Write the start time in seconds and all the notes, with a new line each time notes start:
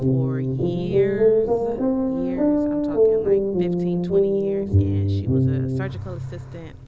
0.00 C3
0.60 F3
0.91 G3
1.17 A3
1.47 A#3
1.78 C4
2.37 D4
2.94 A3
3.24 G3
3.53 F3
4.09 G3
4.71 G2
5.26 C3